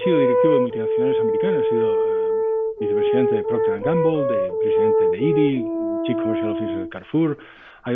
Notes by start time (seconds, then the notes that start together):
0.00 B4
0.70 A4
2.76 G#4
3.43 A4
3.81 B4
4.14 C#5
4.49 A4
5.18 G#4
5.53 E4